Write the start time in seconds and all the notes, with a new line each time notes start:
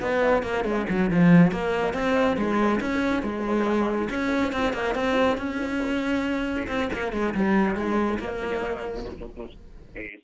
0.00 B3
0.42 A#3
0.64 G#3
0.89 F#3
1.10 F3
1.51 A#3
1.93 C4
2.36 G#3
2.80 C#4
3.22 G#3
4.09 C#4
4.52 C4
4.73 A#3
4.94 C4
5.37 C#4
6.67 C4
6.93 A#3
7.12 G#3
7.34 G3
7.75 G#3
8.19 A#3